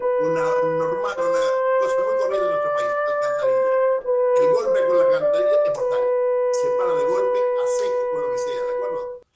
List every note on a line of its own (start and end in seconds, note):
0.00 1.15 B4
1.15 2.30 C5
2.30 3.41 D5
3.41 3.99 C5
4.04 4.62 B4
4.64 5.20 C5
5.20 5.77 D5
5.77 9.23 B4